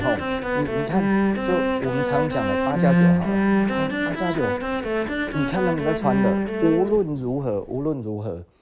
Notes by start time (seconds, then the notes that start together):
0.00 D4
0.19 C4
0.42 B3
0.66 A3
0.92 G3
1.35 C4
1.84 B3
2.30 C4
2.74 F3
3.24 G3
3.68 C4
3.90 D4
4.14 E4
4.38 B3
4.60 C4
4.83 A3
5.08 D4
5.31 C#4
5.54 B3
5.78 A3
6.00 G3
6.46 A3